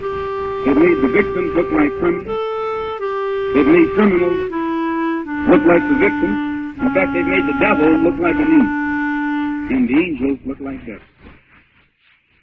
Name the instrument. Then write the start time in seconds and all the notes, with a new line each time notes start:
clarinet
0.00 G4
2.25 A4
2.99 G4
4.12 F#4
4.49 E4
5.24 D4
6.75 C#4
8.21 D4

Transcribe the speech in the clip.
They've made the victims look like criminals. They've made criminals look like the victims. In fact, they've made the devil look like an angel. And the angels look like devils.